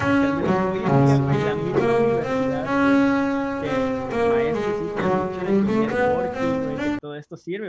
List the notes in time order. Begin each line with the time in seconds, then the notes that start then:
0.00 C#4
0.46 F#3
0.87 C#3
1.31 G#3
1.80 A#3
2.23 C4
2.65 C#4
3.66 C4
4.11 A#3
4.54 G#3
5.01 F#3
5.44 G3
5.67 A3
5.90 B3
6.34 C4
6.78 D4